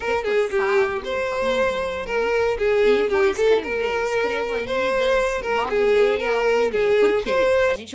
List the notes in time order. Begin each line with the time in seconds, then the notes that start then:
0.00 A#4
0.24 G#4
0.50 G4
1.04 C5
2.05 A#4
2.58 G#4
3.09 G4
3.36 A4
3.63 A#4
4.66 C5
5.41 A#4
5.69 G#4
6.19 A#4
6.71 G#4
7.25 C5